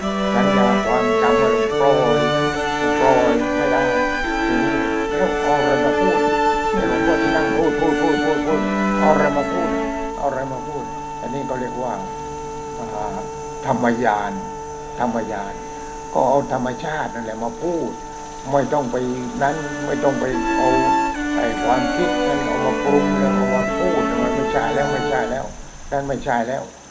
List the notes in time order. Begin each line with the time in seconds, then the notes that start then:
0.00 G3 B4 D5 E5
0.84 A3 A4 C#5
1.69 D3 D5 F#5
2.54 D4 A4
2.97 C#4
3.38 B3 B4 G5
4.23 C#4 E4 A4
5.09 D4 F#5
5.93 A5
6.75 C#4 E4 G5
7.59 D4 F#5
8.46 G3 B4 E5
9.30 A3 C#4 A4
10.12 D3 D4 F#5
19.43 D4
20.30 C#4 E4 A5
21.14 D4 F#5
21.60 C#4
21.97 B3 B4
22.42 A3
22.85 G3 E5
23.66 A3 C#4 A4
24.49 D3 A3 F#5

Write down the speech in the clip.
สัญญาความจำมันปล่อยมันปล่อยไม่ได้ทีนี้แล้วเอาอะไรมาพูดนี่หลวงพ่อที่นั่งพูดพูดพูดพูดพูดเอาอะไรมาพูดอเอาอะไรมาพูดอันนี้ก็เรียกว่าธรรมยานธรรมยานก็เอาธรรมชาตินั่นแหละมาพูดไม่ต้องไปนั้นไม่ต้องไปเอาไอ้ความคิดนั้นเอามาปรุงแล้วเอามาพูดมันไม่ใช่แล้วไม่ใช่แล้วนั่นไม่ใช่แล้ว